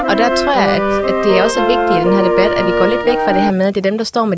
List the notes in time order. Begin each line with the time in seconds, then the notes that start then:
0.00 C4 E4 C5 E5
0.27 F4
0.52 G3 G4 B4 D5
1.01 C4 C5 D#5
1.27 A#3
1.53 A3 F4 F5
2.01 A#3 A#4 D5
2.53 A#2
3.02 D#3 D#4 G5
3.27 D4